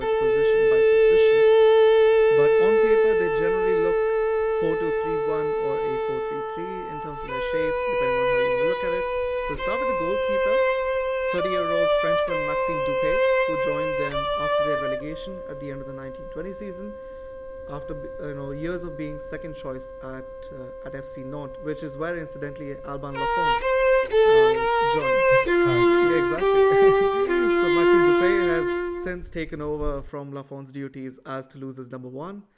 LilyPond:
\new Staff \with { instrumentName = "violin" } { \time 4/4 \tempo 4 = 66 a'1~ | a'1 | b'2~ b'8 c''4.~ | c''8 d''4 c''2 d''8~ |
d''8 c''2.~ c''8~ | c''1~ | c''4. ais'8 c''8 a'8 ais'8 c''8 | f'4 g'4 f'2 | }